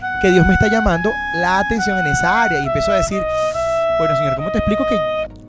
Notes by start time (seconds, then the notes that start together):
0.00 F#5
0.89 G#5
1.77 F#5
2.65 E5
3.10 D#5
3.53 E5
4.38 D#5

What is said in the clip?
que Dios me está llamando la atención en esa área y empiezo a decir, bueno, Señor, ¿cómo te explico que